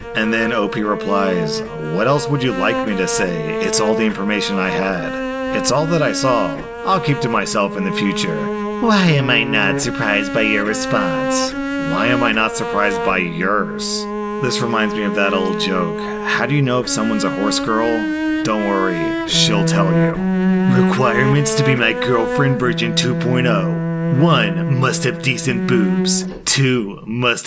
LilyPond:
\new Staff \with { instrumentName = "cello" } { \time 4/4 \tempo 4 = 73 ais4 a4 ais4 c'8 ais8 | a4 ais4 c'4 cis'4 | ais4 gis2 cis4 | cis'4 c'4 cis'4 ais4 |
gis1~ | gis8 cis'4 dis'4 e'4 e8~ | e8 fis4 gis8 a8 b4 e8~ | e2. fis4 | }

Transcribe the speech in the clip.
And then OP replies, What else would you like me to say? It's all the information I had. It's all that I saw. I'll keep to myself in the future. Why am I not surprised by your response? Why am I not surprised by yours? This reminds me of that old joke. How do you know if someone's a horse girl? Don't worry, she'll tell you. Requirements to be my girlfriend version 2.0. 1. Must have decent boobs. 2. Must